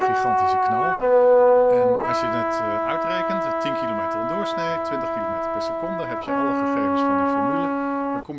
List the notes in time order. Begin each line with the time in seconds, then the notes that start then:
0.00 F#4
0.99 B3
2.00 E4
6.25 C#4